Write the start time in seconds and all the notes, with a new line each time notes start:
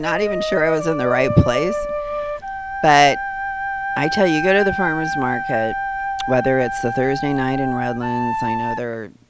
0.00 D#5
0.79 D5
2.40 G5
8.00 A5